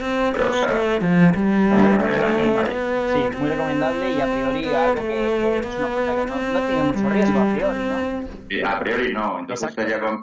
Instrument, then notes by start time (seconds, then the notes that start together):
cello
0.00 C4
0.37 B3
0.68 A3
1.01 F3
1.34 G3
2.00 A3
2.66 B3
3.33 C4
4.64 B3
4.97 A3
5.63 B3
6.27 C4
6.94 G3
7.60 C4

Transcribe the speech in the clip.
voy a usar. Sí, muy recomendable y a priori algo que, que es una apuesta que no, no, tiene mucho riesgo a priori, ¿no? Sí, a priori no, entonces sería,